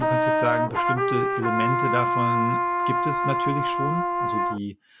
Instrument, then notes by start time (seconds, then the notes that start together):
trombone
0.00 D#4
0.75 F4
0.96 G4
1.43 F4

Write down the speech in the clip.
Du kannst jetzt sagen, bestimmte Elemente davon gibt es natürlich schon. Also die